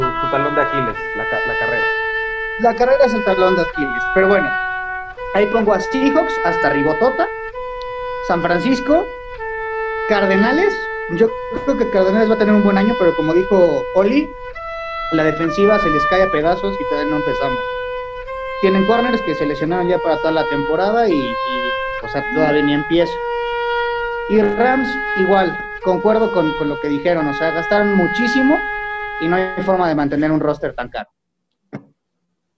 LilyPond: \new Staff \with { instrumentName = "oboe" } { \time 4/4 \tempo 4 = 64 e'4 a'2 b'4 | fis'4. b'8 a'2 | b'2 a'2 | b'2.~ b'8 e''8~ |
e''8 d''4 b'2 c''8~ | c''4 ais'4. c''4 gis'8~ | gis'8 ais'4. gis'4. ais'8~ | ais'4 gis'2. | }